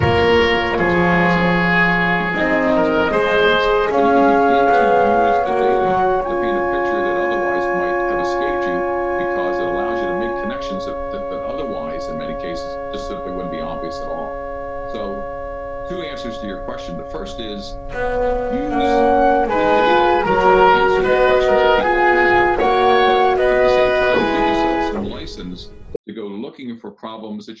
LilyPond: <<
  \new Staff \with { instrumentName = "flute" } { \time 4/4 \tempo 4 = 77 cis''2. dis''4~ | dis''4 f''2 fis''4 | gis''1~ | gis''4. f''2~ f''8~ |
f''1~ | f''1 | fis''4 gis''4 ais''4 dis''4 | gis''4 fis''4 dis''4 gis''4 | }
  \new Staff \with { instrumentName = "oboe" } { \time 4/4 ais'4 gis'2~ gis'8 ais'8 | c''4 cis''2.~ | cis''1~ | cis''1~ |
cis''1~ | cis''1~ | cis''4 b'4 ais'4 b'8 ais'8 | gis'4 cis''4 b'2 | }
  \new Staff \with { instrumentName = "horn" } { \time 4/4 f'2. dis'4 | gis'2. fis'4 | f'1~ | f'4. gis'2~ gis'8~ |
gis'1~ | gis'1 | cis'4 dis'8 f'8 fis'2 | f'4 fis'2 e'4 | }
  \new Staff \with { instrumentName = "double bass" } { \time 4/4 ais4 f2 c'4 | gis4 cis'4 b4 ais8 fis8 | cis'1~ | cis'1~ |
cis'1~ | cis'2. b4 | ais4 gis4 fis4 b4~ | b4 ais4 b4 gis4 | }
>>